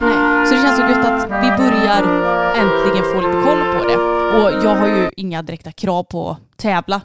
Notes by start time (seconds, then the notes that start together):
0.00 A#3 D4 F4 A#4
0.61 A3 C4 F5
1.28 G3 A#3 G4 D#5
1.58 C4 A4
1.91 F3 D4 A#4 D5
2.22 A#3
2.55 E3 G4 C5
3.19 F3 F4 A4
3.80 A#3 A#4 D5
4.46 C4 D#4 D#5
4.78 A4